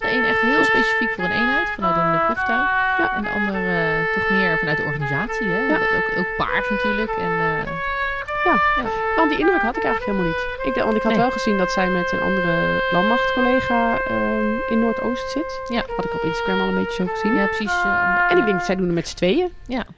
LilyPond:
\new Staff \with { instrumentName = "oboe" } { \time 4/4 \tempo 4 = 102 a'2 gis'4 e'4 | fis'4. gis'8 a'2~ | a'8 gis'8 a'2 b'4 | a'4 cis''4 d''4 a'4 |
g'8 a'8 b'4 c''2~ | c''1~ | c''2. ais'4~ | ais'4 a'4 f'2 | }